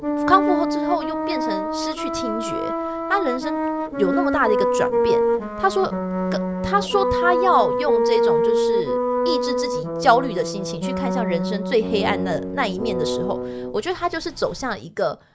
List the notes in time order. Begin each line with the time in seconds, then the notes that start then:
0.00 D4
0.98 D#4
1.95 E4
3.40 D#4
3.91 C#4
4.41 B3
4.90 A#3
5.38 G#3
5.89 F#3
6.89 B3
7.85 A#3
8.83 B3
9.81 E3
10.79 F#3
11.77 F#2
12.76 B2